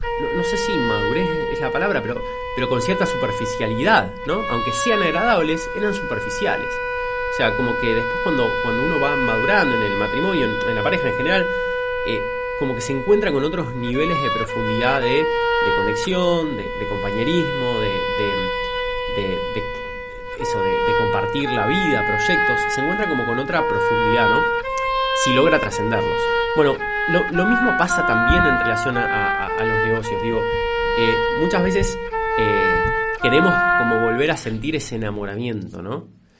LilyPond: \new Staff \with { instrumentName = "oboe" } { \time 4/4 \tempo 4 = 56 ais'2 b'2 | cis''4 b'2.~ | b'1~ | b'4 cis''8 b'8 ais'4 b'4~ |
b'2. ais'4 | gis'2 ais'4 c''4 | ais'4 gis'8 fis'8 f'4 g'8 a'8 | ais'2 a'4 f'4 | }